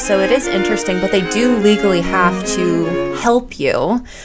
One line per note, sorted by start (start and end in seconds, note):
0.00 0.40 C4
0.00 0.41 D#4
0.00 0.41 C5
0.00 0.43 G#5
0.41 0.82 D4
0.41 0.82 F4
0.41 1.21 A#4
0.41 0.82 F5
0.82 1.22 D#4
0.82 1.61 D#4
0.82 1.60 F#5
1.21 1.62 C4
1.21 2.01 G#4
1.60 2.21 C#4
1.60 2.02 C#4
1.60 2.01 F5
2.02 2.43 F#3
2.02 2.40 A#4
2.02 2.81 D#5
2.25 2.34 C4
2.34 2.43 A#3
2.40 2.84 G#3
2.40 2.81 C4
2.40 3.21 G#4
2.81 3.24 C#3
2.81 3.21 F4
2.81 3.22 C#5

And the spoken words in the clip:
So it is interesting but they do legally have to help you.